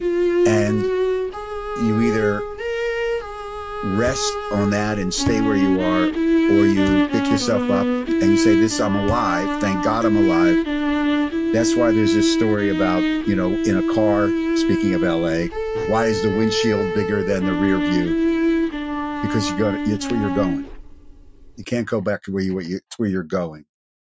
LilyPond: \new Staff \with { instrumentName = "viola" } { \time 4/4 \tempo 4 = 93 f'4 fis'4 gis'2 | ais'4 gis'2. | cis'4 dis'8 e'4 d'8 cis'8 b8~ | b8 e'4 d'2 e'8~ |
e'8 d'4 e'2 dis'8~ | dis'8 e'2.~ e'8 | a'2. d'4 | e'4 d'2 cis'4 | }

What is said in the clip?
And you either rest on that and stay where you are, or you pick yourself up and you say, this, I'm alive. Thank God I'm alive. That's why there's this story about, you know, in a car, speaking of LA, why is the windshield bigger than the rear view? Because you got it's where you're going. You can't go back to where you, you, where you're going.